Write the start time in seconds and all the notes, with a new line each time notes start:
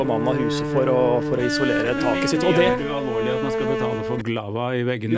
0.00 D3
1.39 D4
1.89 C#4
2.35 B3
2.78 A3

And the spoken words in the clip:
og mann har huset for å, for å isolere men, taket sitt. Mener det, du alvorlig at man skal betale for Glava i veggene?